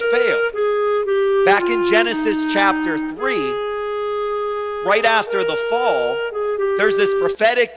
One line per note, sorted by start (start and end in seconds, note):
0.00 0.52 A#4
0.53 1.05 G#4
1.05 1.57 G4
1.58 2.08 F4
2.08 3.13 D#4
3.16 5.26 G#4
5.26 6.32 A#4
6.32 6.57 G#4
6.57 7.35 G4